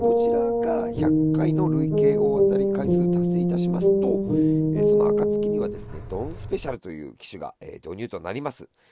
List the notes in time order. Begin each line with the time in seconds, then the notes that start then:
0.00 A#3
0.97 D#3
1.90 G#3
2.35 G3
2.86 F3
3.81 G3
4.29 D#3
4.74 G#3